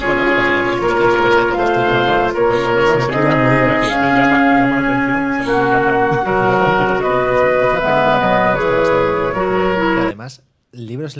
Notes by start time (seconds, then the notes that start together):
0.00 C#4 F4 G#4 C#5
0.81 A#3 A#4
1.52 A3 C5 F5
2.33 A#3 A#4 C#5
3.08 C4 D#4 G#4 D#5
3.88 C#4 F5
4.69 G#5
5.45 A#3 F#4 F#5
6.22 F#3 F#4 A#4
7.00 B3 B4 D#5
7.79 G#3 B3 E5
8.19 F#3 D#5
8.55 E3 G#4 C#5
9.33 F#3 F#4 A#4
9.76 E4